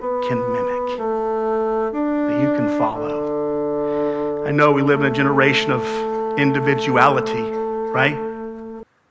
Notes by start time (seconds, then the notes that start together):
0.00 B3
0.97 A3
1.92 D4
2.92 D3
4.91 A3